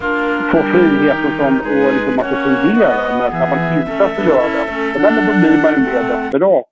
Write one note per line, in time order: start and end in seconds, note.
0.00 0.55 A#3
0.00 1.11 D4
0.00 0.54 F4
0.00 1.63 A#4
0.54 1.10 G3
0.54 1.63 G4
1.11 1.63 D#3
1.11 2.19 D#4
1.63 2.18 G#3
1.63 2.18 G#4
1.63 2.21 B4
2.19 2.75 A#3
2.19 2.74 C#4
2.19 3.30 F#4
2.19 2.75 C#5
2.74 3.84 B3
2.74 3.30 B3
2.74 3.30 D#5
3.30 3.86 E3
3.30 3.85 G#4
3.30 4.97 E5
3.85 4.15 A3
3.85 4.13 C#4
3.85 6.32 A4
4.15 4.40 B3
4.15 4.39 D4
4.39 4.68 C#4
4.39 4.66 E4
4.68 4.94 A3
4.68 4.96 C#4
4.94 5.76 D4
4.94 5.80 D4
4.94 6.32 F#5
5.76 6.31 A3
5.76 6.32 C4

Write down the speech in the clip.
få friheten som, och liksom att det fungerar. När, när man hindras att göra den biten, nej, men då blir man ju mer desperat.